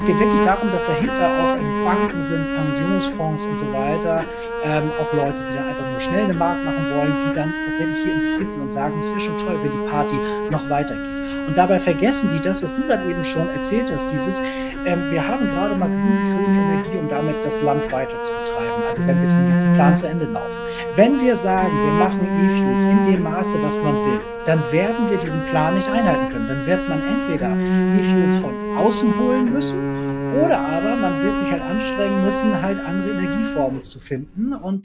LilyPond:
\new Staff \with { instrumentName = "cello" } { \time 4/4 \tempo 4 = 57 gis8 ais8 c'8 gis8 cis'4 gis4 | ais4 c'4 cis'4 dis'4 | gis2 cis'2 | c'2 cis'4 g4 |
a4 ais4 f4 ais4~ | ais8 gis8 g4 gis4 ais4 | c'4 cis'4 fis4 gis4 | cis4 cis'4 c'4 cis'4 | }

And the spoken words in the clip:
es geht wirklich darum, dass dahinter auch im Banken sind, Pensionsfonds und so weiter, ähm, auch Leute, die dann einfach nur schnell eine Markt machen wollen, die dann tatsächlich hier investiert sind und sagen, es wäre schon toll, wenn die Party noch weitergeht. Und dabei vergessen die das, was du dann eben schon erzählt hast, dieses, ähm, wir haben gerade mal genügend grüne Energie, um damit das Land weiter zu betreiben. Also wenn wir diesen ganzen Plan zu Ende laufen. Wenn wir sagen, wir machen E-Fuels in dem Maße, was man will, dann werden wir diesen Plan nicht einhalten können. Dann wird man entweder E-Fuels von außen holen müssen oder aber man wird sich halt anstrengen müssen, halt andere Energieformen zu finden. Und